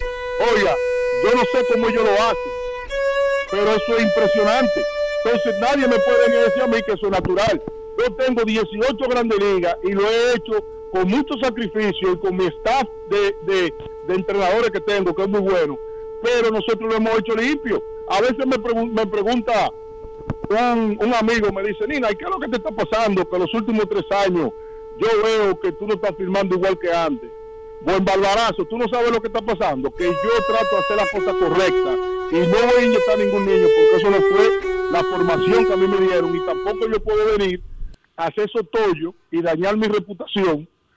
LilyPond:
\new Staff \with { instrumentName = "violin" } { \time 4/4 \tempo 4 = 52 b'2~ b'8 cis''8 d''4~ | d''4 cis''4 a'2~ | a'1~ | a'1~ |
a'1~ | a'1~ | a'2 cis''4 fis'4 | b'4 a'8 g'8 fis'2 | }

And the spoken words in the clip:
Oiga, yo no sé cómo ellos lo hacen, pero eso es impresionante. Entonces nadie me puede a decir a mí que eso es natural. Yo tengo 18 grandes ligas y lo he hecho con mucho sacrificio y con mi staff de, de, entrenadores que tengo, que es muy bueno, pero nosotros lo hemos hecho limpio. A veces me, pregun- me pregunta un, amigo, me dice, Nina, ¿y qué es lo que te está pasando? Que los últimos tres años yo veo que tú no estás firmando igual que antes. Buen barbarazo, tú no sabes lo que está pasando, que yo trato de hacer la cosa correcta y no voy a inyectar ningún niño porque eso no fue la formación que a mí me dieron y tampoco yo puedo venir a hacer esos tollos y dañar mi reputación